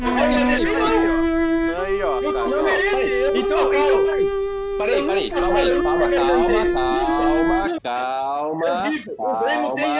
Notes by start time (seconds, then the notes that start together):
0.00 B3
0.58 E4
1.76 G4
5.32 F4
7.05 E4